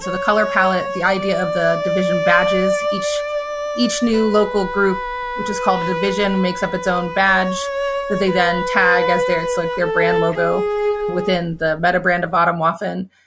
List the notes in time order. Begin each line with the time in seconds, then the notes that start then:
0.00 C#5
1.03 D5
4.12 B4
7.26 C#5
8.26 B4
9.80 A4
10.34 G#4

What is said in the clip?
So the color palette, the idea of the division badges, each each new local group, which is called a division, makes up its own badge that they then tag as their it's like their brand logo within the meta brand of Atomwaffen.